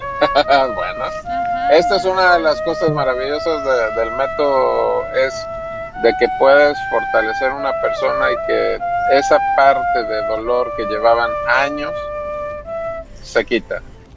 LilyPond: \new Staff \with { instrumentName = "flute" } { \time 4/4 \tempo 4 = 147 cis''4 dis''2 f''4~ | f''4 cis''4 dis''2 | e''1~ | e''2~ e''8 fis''4.~ |
fis''8 g''2 e''4 d''8~ | d''8 e''4 f''4 g''4 f''8~ | f''8 e''4 d''2~ d''8~ | d''2. e''4 | }